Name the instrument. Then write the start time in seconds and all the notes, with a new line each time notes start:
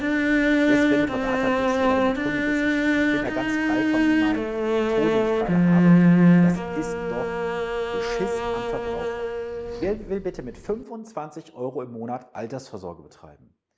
cello
0.00 D4
1.08 C4
2.15 D4
3.28 D#4
4.35 A3
5.47 F3
6.54 A#3